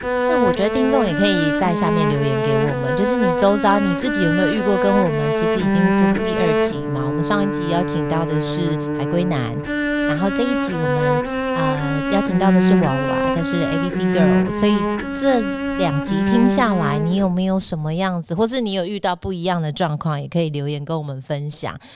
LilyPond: \new Staff \with { instrumentName = "cello" } { \time 4/4 \tempo 4 = 112 b4 a4 d'4 gis4 | a4 b4. cis'4 d'8~ | d'8 b4 a4 g4 a8~ | a8 d2.~ d8~ |
d2 d'4 cis'4 | b4 c'4 cis'4 fis4 | c'4 cis'4 fis4 gis4 | cis'2 g4 gis4 | }